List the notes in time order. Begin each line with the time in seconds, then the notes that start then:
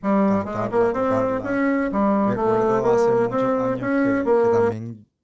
0.02 G3
0.44 G#3
0.71 A#3
0.93 C4
1.43 C#4
1.92 G3
2.35 A3
2.82 A#3
3.30 C4
3.81 C#4
4.24 A#3